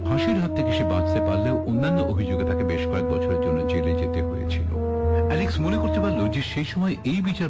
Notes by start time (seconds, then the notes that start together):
0.00 E4
0.40 D#4
1.70 C#4
2.14 B3
4.71 A#3
5.53 D#4